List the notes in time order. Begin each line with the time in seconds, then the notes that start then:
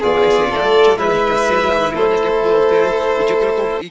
0.00 B3 F4 G#4 D5
0.50 A3 A4
0.96 G#3 E4 B4 E5
1.93 A3 A4 C5